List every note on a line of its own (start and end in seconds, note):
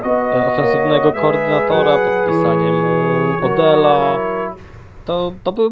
0.00 0.60 B3
0.00 1.15 F#4
0.00 0.57 D#5
0.00 1.13 D#5
0.59 1.13 A#3
0.59 1.14 C#5
1.13 1.70 G#3
1.13 3.41 G#4
1.13 3.41 B4
1.13 1.70 E5
1.71 2.25 F#3
1.71 2.27 F#5
2.25 3.38 E3
2.25 4.54 C#5
3.41 4.54 F#3
3.41 3.98 F#4
3.41 4.54 A#4
4.00 4.56 E4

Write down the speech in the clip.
e, ofensywnego koordynatora, podpisanie mu Odela, to, to były